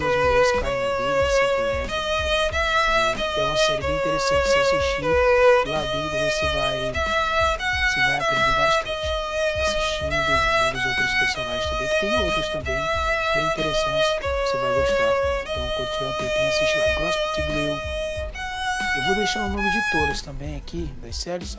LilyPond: \new Staff \with { instrumentName = "violin" } { \time 4/4 \tempo 4 = 95 b'4 cis''2 dis''4 | e''4 dis''4 cis''2 | b'4 dis''2 e''4 | fis''4 e''4 dis''2 |
e''4 fis''4 dis''2 | e''4. dis''4 cis''4.~ | cis''8 dis''2.~ dis''8~ | dis''4 fis''2 gis''4 | }